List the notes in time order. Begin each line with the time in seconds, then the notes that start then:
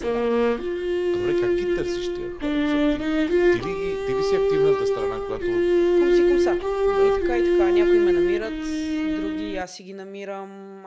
0.03 A#3
0.58 F4
2.41 D4
2.99 D#4
3.28 F4
3.61 G4
5.40 F4
6.61 G4
7.20 F4
8.43 D#4